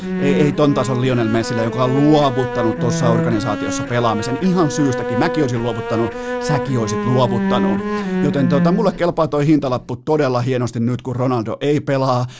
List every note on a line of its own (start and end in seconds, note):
0.00 0.53 F#3
0.53 1.08 G#3
1.14 1.40 C#4
1.40 1.68 B3
1.68 2.23 A3
2.23 2.77 B3
2.77 3.32 E3
3.33 3.87 C#4
3.87 4.43 A#3
4.44 5.55 B3
5.59 6.12 A#3
6.12 6.67 B3
6.68 7.23 G#3
7.23 7.79 G3
7.79 8.04 G#3
8.04 8.32 F#3
8.37 8.92 F3